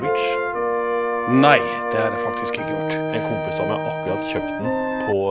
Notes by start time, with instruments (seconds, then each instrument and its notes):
0.00 tuba A3, trombone F4, horn C5, trumpet F5
0.51 tuba A#3, horn A#4, trumpet D5
2.56 tuba D#3, trombone D#4, trumpet G5
4.09 tuba D#4
4.36 tuba D4
4.60 tuba C4, horn C5, trumpet A5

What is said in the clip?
Witch? Nei, det har jeg faktisk ikke gjort. En kompis av meg har akkurat kjøpt den på